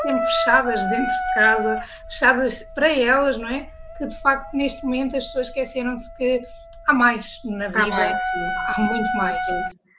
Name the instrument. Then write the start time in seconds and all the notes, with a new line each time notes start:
flute
0.00 E5
0.63 F#5
1.83 E5
7.87 F#5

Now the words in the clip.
tempo fechadas dentro de casa, fechadas para elas, não é? Que de facto neste momento as pessoas esqueceram-se que há mais na vida. Há mais, sim. Há muito mais. Sim.